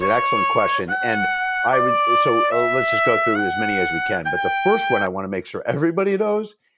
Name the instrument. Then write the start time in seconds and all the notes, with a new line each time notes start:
trumpet
0.00 C#5
0.87 F#5
1.72 D5
2.51 E5
3.35 F#5
4.24 G5